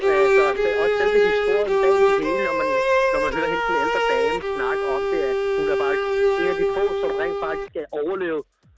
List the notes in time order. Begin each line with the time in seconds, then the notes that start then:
0.00 G4
0.56 G#4
1.67 G4
2.23 C5
3.31 A#4
4.40 G4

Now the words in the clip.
Altså, også selve historien bag det hele, når man, når man hører hende, den ældre dame, snakke om det, at hun er faktisk en af de få, som rent faktisk skal overleve.